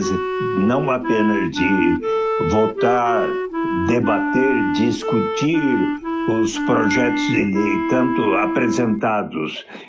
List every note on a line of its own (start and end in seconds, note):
0.00 0.99 F#4
1.00 1.50 E4
1.51 1.99 D4
1.99 2.74 A4
2.75 3.00 G4
3.01 3.49 F#4
3.49 3.99 E4
3.99 4.99 D4
4.99 5.49 A4
5.49 5.99 D4
6.00 6.50 E4
6.51 7.51 D4
7.51 8.99 E4